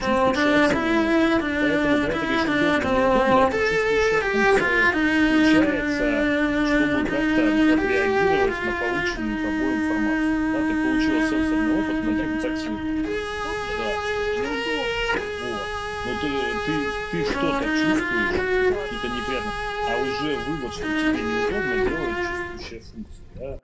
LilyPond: \new Staff \with { instrumentName = "cello" } { \time 4/4 \tempo 4 = 85 c'8 d'8 e'4 d'4 e'8 d'8 | c'4 a'4 g'8 f'8 dis'4 | d'2 dis'4 g'4 | f'4 dis'2.~ |
dis'2~ dis'8 gis'4.~ | gis'8 ais'4 gis'2~ gis'8~ | gis'8 cis'8 dis'8 f'8 fis'8 gis'4.~ | gis'4. dis'8 gis'8 fis'8 f'4 | }